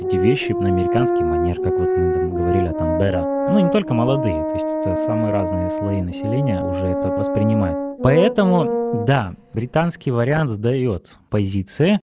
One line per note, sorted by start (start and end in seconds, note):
0.00 0.38 F#4
0.40 1.54 F4
1.54 2.30 F#4
2.30 2.67 F4
2.67 3.03 D#4
3.03 3.78 C#4
3.78 6.06 D#4
6.08 7.98 C#4
7.98 8.34 B3
8.34 9.10 A#3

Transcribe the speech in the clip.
эти вещи на американский манер, как вот мы там говорили о там Бера. Ну, не только молодые, то есть это самые разные слои населения уже это воспринимают. Поэтому, да, британский вариант дает позиции.